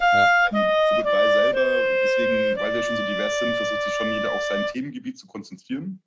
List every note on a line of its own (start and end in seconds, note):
0.00 0.51 F5
0.52 1.03 D#5
1.03 1.53 D5
1.53 2.56 C5
2.56 4.74 D5